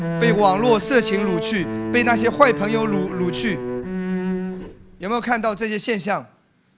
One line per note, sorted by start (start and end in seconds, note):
0.00 0.38 E3
0.40 0.79 D3
0.80 1.57 A3
1.57 2.30 A2
2.30 3.07 D3
3.09 3.83 B2
3.83 4.60 F#3